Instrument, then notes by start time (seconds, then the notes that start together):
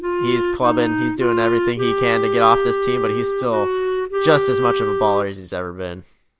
clarinet
0.00 F4
0.59 D#4
1.17 F4
1.75 G4
3.49 F#4
4.10 G4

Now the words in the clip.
He's clubbing, he's doing everything he can to get off this team, but he's still just as much of a baller as he's ever been.